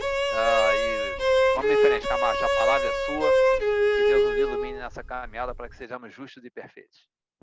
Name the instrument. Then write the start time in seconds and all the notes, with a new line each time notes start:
violin
0.00 C#5
1.18 C5
1.61 G#4
2.02 C#5
3.20 C5
3.59 G#4